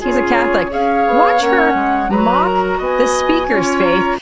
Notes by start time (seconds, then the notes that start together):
0.00 C#3 F4 G#4 C#5
0.68 C#4 G#4 C#5 F5
1.06 B3
1.38 A#3 C#4 F#5
1.74 G#3
2.10 F#3 F#4 B4 A#5
2.45 A#4
2.77 B3 D#5 G#5
3.47 C#4 F4 C#5
3.83 A#5